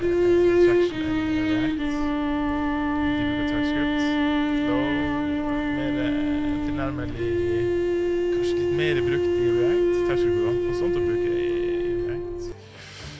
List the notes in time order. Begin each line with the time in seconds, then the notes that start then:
0.00 F4
0.91 D#4
1.77 D4
7.17 F4